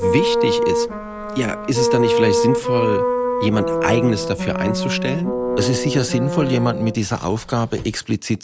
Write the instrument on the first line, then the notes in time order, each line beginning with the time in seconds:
bassoon
0.00 A#3
0.88 G#3
1.74 A#3
2.62 B3
3.49 E3
4.37 F#3
5.21 B2
6.08 F3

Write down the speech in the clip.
wichtig ist, ja, ist es dann nicht vielleicht sinnvoll, jemand eigenes dafür einzustellen? Es ist sicher sinnvoll, jemanden mit dieser Aufgabe explizit